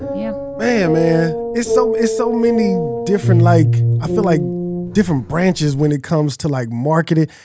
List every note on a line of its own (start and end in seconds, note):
0.00 0.81 C#4
0.83 1.64 A#3
1.65 2.44 A3
2.44 3.22 A#3
3.22 4.03 A#2
4.07 4.88 F3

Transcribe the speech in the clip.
yeah. Man, man, it's so it's so many different like I feel like different branches when it comes to like marketing.